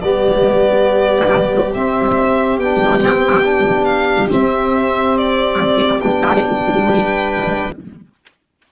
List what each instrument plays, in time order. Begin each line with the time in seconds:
0.00 tuba G3, trombone B3, viola G4, violin D5
1.74 tuba C4, trombone C4, violin E5
2.57 tuba B3, trombone D4, violin G5
3.00 trombone C4
3.44 trombone D4
3.84 violin F5
4.29 trombone C4, tuba C4, violin E5
5.17 violin D5
6.00 tuba B3, trombone D4, violin G5
6.85 tuba G3, viola B4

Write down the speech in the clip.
eh, tra l'altro, eh, idonea a eh, quindi anche a portare ulteriori ehm,